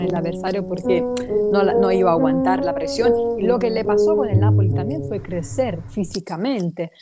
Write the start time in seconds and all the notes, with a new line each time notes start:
0.00 F#3
0.83 B3
1.28 G#3
1.71 A#3
2.16 C4
2.57 C#4
3.01 A#3
3.39 F#3
3.85 G#3
4.31 G#2
4.70 C#3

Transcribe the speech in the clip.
el adversario porque no, iba a aguantar la presión. Y lo que le pasó con el Napoli también fue crecer físicamente.